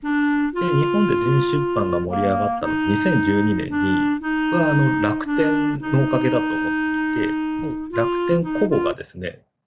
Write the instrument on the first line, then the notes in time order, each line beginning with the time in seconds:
clarinet
0.02 D4
0.53 F4
2.09 A#3
2.61 D#4
3.68 D4
4.20 D#4
5.24 D4
5.80 D#4
7.90 F4
8.41 D#4
8.68 F4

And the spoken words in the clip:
で、日本で電子出版が盛り上がったのって2012年に、僕はあの楽天のおかげだと思っていて、楽天コボがですね、